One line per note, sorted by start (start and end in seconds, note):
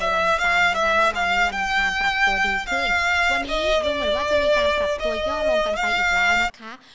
0.00 0.38 E5
0.38 0.74 F5
0.74 1.12 E5
1.14 1.51 F5
1.51 2.66 G5
2.66 3.43 F5
3.48 3.83 D#5
3.83 4.98 D5
4.99 5.76 D#5
5.76 6.50 F5